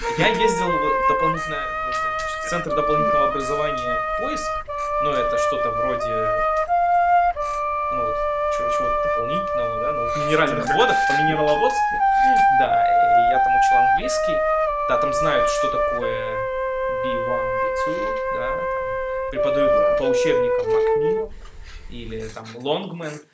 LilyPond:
\new Staff \with { instrumentName = "flute" } { \time 4/4 \tempo 4 = 90 ais'4 c''4 dis''2 | d''4 dis''2 d''4~ | d''4 dis''4 f''4 d''4~ | d''1 |
g''4 gis''4 g''4 f''4 | g''4 dis''4 d''2 | c''1~ | c''4 d''4 b'4 a'4 | }